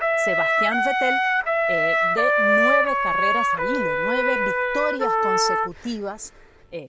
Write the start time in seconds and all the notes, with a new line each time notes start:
0.00 E5
0.71 F#5
1.45 E5
2.16 D5
2.85 C#5
3.58 B4
4.99 A4